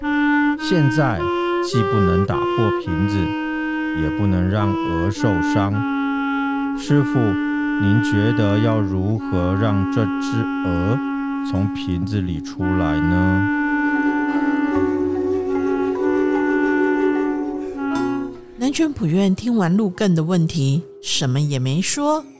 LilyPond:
\new Staff \with { instrumentName = "clarinet" } { \time 4/4 \tempo 4 = 105 d'4 dis'4 f'4 g'4 | f'4 dis'2. | e'4 d'4 cis'2 | d'1 |
cis'1~ | cis'2 d'2~ | d'2. cis'4 | d'2. cis'4 | }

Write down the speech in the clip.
现在既不能打破瓶子，也不能让鹅受伤。师傅，您觉得要如何让这只鹅？从瓶子里出来呢？南泉普愿听完陆艮的问题，什么也没说，